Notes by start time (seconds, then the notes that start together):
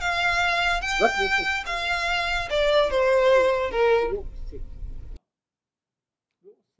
0.00 F5
0.81 G5
1.66 F5
2.49 D5
2.90 C5
3.70 A#4